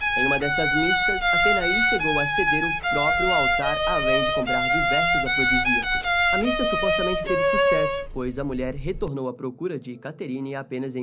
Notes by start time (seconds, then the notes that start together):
0.00 G#5
0.41 F#5
1.20 F5
1.60 F#5
1.99 G#5
2.83 F5
3.62 D#5
4.46 F5
5.26 F#5
5.65 G#5
5.82 F#5
6.03 F5
6.44 D#5
7.26 C#5